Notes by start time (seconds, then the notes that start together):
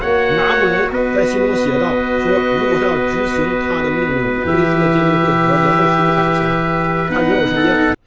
0.00 A#3 F#4 C#5 F#5
0.90 B3 B4 D#5
4.42 E3 G4 E5
7.08 B3 D#4 F#5
7.55 A4